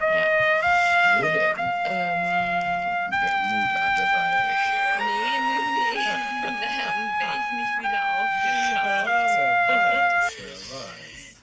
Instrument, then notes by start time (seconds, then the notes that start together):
trumpet
0.00 D#5
0.62 F5
1.22 D#5
1.57 F5
3.11 G5
4.99 A#5
5.94 G#5
7.83 G5
9.06 F5